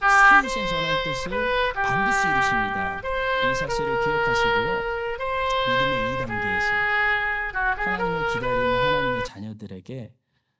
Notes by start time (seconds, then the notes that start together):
0.01 G4
0.42 C5
1.30 B4
1.74 G4
3.03 C5
3.67 A#4
5.19 C5
6.28 G#4
7.53 F#4
7.77 G#4
7.98 A#4
8.41 B4